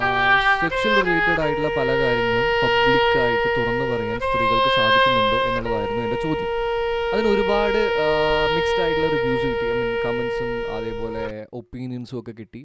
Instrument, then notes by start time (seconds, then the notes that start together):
oboe
0.00 G4
0.70 C5
1.04 G#4
1.41 A#4
4.20 C5
5.64 A#4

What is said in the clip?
സെക്ഷൽ റിലേറ്റഡ് ആയിട്ടുള്ള പല കാര്യങ്ങളും പബ്ലിക്കായിട്ട് തുറന്നു പറയാൻ സ്ത്രീകൾക്ക് സാധിക്കുന്നുണ്ടോ എന്നുള്ളതായിരുന്നു എന്റെ ചോദ്യം. അതിന് ഒരുപാട് മിക്സ്ഡ് ആയിട്ടുള്ള റിവ്യൂസ് കിട്ടി. ഐ മീൻ കമൻസും അതേപോലെ ഒപ്പീനിയൻസും ഒക്കെ കിട്ടി.